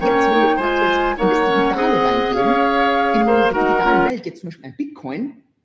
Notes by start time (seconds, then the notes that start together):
0.00 A#3 C#4 C#5 G5
0.30 D#4
0.56 G#3 F4 C5 G#5
1.16 A#3 D#4 C#5 F#5
1.47 C#4
1.73 C4 G#4 D#5
2.33 C#4 C#5 F5
3.25 A#3 C5
3.50 D#4 F#4 A#4 F#5
3.81 C#4 F4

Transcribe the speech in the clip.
jetzt, wenn wir das Ganze jetzt in das Digitale reingeben, in der digitalen Welt, jetzt zum Beispiel ein Bitcoin,